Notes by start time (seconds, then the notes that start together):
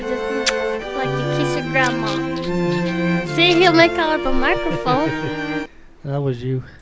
0.00 A3 A4 C5 F#5
0.78 B3 G4 D5 G5
1.22 F4
1.63 C4 E4 C5
2.44 F3 F4 A5
2.81 E4 G5
3.22 A3 F4 F5
4.03 A#3 A#4 D5
4.87 D#3 D#4 G5
5.24 D4